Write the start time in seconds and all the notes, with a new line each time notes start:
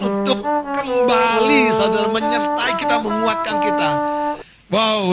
0.00 G3
0.43 D4
0.64 C#4
0.86 B3
1.31 A3
2.19 D4
2.65 E4
2.81 D4
3.08 E4
3.49 D4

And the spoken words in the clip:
untuk kembali saudara menyertai kita, menguatkan kita. Wow,